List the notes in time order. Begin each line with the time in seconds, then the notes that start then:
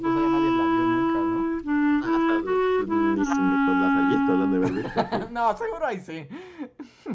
0.00 E4
1.63 D4
2.02 E4
2.43 F#4
2.87 E4
3.16 D4
3.24 C#4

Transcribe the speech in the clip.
pero esa ya nadie la vio nunca, ¿no? Ah, ni, ni los lasallistas la han de visto así, no, seguro ahí sí.